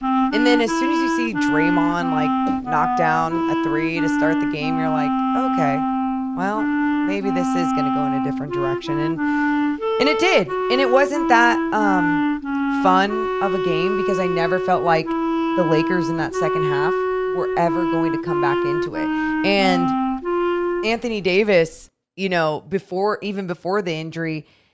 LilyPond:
\new Staff \with { instrumentName = "clarinet" } { \time 4/4 \tempo 4 = 92 c'8 d'8 e'4 d'4 c'4 | b4 e'4 d'4 c'4~ | c'2 d'4 c'4~ | c'4 f'8 e'8 d'4 a'4 |
fis'4 e'4 d'4 cis'4 | fis'2. e'4~ | e'4 fis'2 e'4 | f'4 dis'4 c'4 f'4 | }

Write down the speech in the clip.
And then as soon as you see Draymond like knock down a three to start the game, you're like, okay, well, maybe this is to go in a different direction. And and it did. And it wasn't that um fun of a game because I never felt like the Lakers in that second half were ever going to come back into it. And Anthony Davis, you know, before even before the injury,